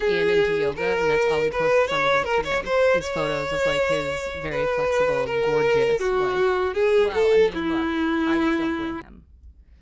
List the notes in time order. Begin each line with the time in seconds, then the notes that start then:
0.00 G#4
0.75 A#4
1.51 B4
1.87 C#5
2.24 A#4
2.44 C#5
2.65 C5
3.00 C#5
4.51 B4
5.26 A#4
5.99 F#4
6.73 G#4
7.14 A4
7.54 E4